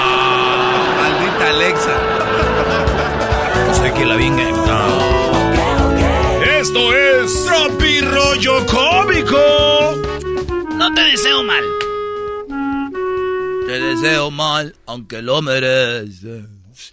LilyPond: \new Staff \with { instrumentName = "clarinet" } { \time 4/4 \tempo 4 = 135 fis'2. a'4~ | a'2.~ a'8. fis'16~ | fis'8. e'2 fis'4 e'16~ | e'8. cis'4 fis'2~ fis'16~ |
fis'2. ais'4 | gis'2. fis'8 f'8 | dis'4 gis'2. | cis'4 fis'2 e'4 | }